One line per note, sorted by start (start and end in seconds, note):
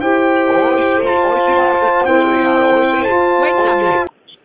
0.00 1.03 E4
0.00 1.03 G4
0.00 4.07 C5
0.00 1.02 G5
1.04 2.06 F4
1.04 2.05 F4
1.04 2.05 A5
2.05 3.07 C4
2.05 3.08 E4
2.05 3.03 G5
3.03 4.07 F4
3.03 4.05 A5